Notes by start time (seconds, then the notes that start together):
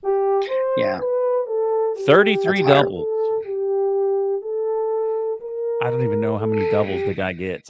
0.03 G4
0.47 C5
0.98 B4
1.46 A4
1.95 G4
2.95 A4
3.44 G4
4.42 A4
5.40 A#4
6.38 A4
6.89 G4